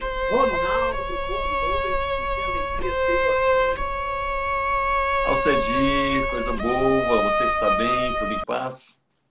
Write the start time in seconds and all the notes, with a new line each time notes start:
0.00 C5
0.92 C#5
2.81 C5
3.76 C#5
6.58 D#5